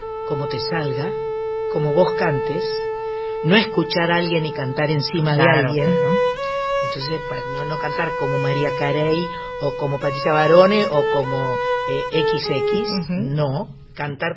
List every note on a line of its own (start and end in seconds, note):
0.00 5.76 A4
5.78 6.36 B4
6.36 6.97 C#5
6.99 10.00 B4
10.00 10.91 C#5
10.93 11.23 A4
11.23 12.11 B4
12.11 12.41 A4
12.43 13.04 G#4